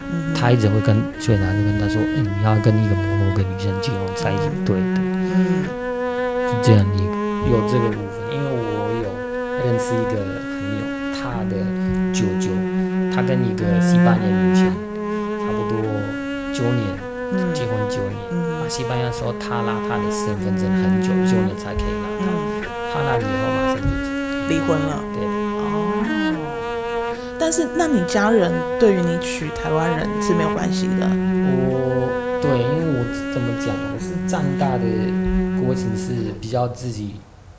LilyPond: \new Staff \with { instrumentName = "cello" } { \time 4/4 \tempo 4 = 53 cis'4 dis'4 e'4 ais4 | fis4 b4 gis4 ais4 | b4 cis'4 fis2 | f8 fis8 gis4 cis'4 b4 |
ais4 gis4 fis4 gis4 | ais8 c'8 cis'4 gis4 dis'16 ais8. | b2 ais8 gis8 fis4 | b4 cis'4 fis2 | }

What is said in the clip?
嗯、他一直会跟，所以他就跟他说：“哎、欸，你要跟一个摩洛哥女生结婚才是对的。嗯”就，这样的，有这个部分。因为我有认识一个朋友，他的舅舅，他跟一个西班牙女生差不多九年，嗯、结婚九年。嗯、啊，西班牙说他拿他的身份证很久，九年才可以拿到。嗯、他那里以后马上就离婚了。对。哦，但是那你家人对于你娶台湾人是没有关系的。我对，因为我怎么讲，我是长大的过程是比较自己，